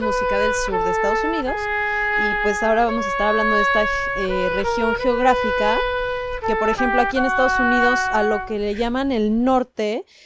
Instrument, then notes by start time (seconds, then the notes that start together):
oboe
0.00 B4
0.71 A4
1.46 G#4
2.87 C#5
4.28 B4
4.63 A#4
4.98 B4
6.41 A4
6.77 G4
7.15 F#4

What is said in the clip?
música del sur de Estados Unidos y pues ahora vamos a estar hablando de esta eh, región geográfica que por ejemplo aquí en Estados Unidos a lo que le llaman el norte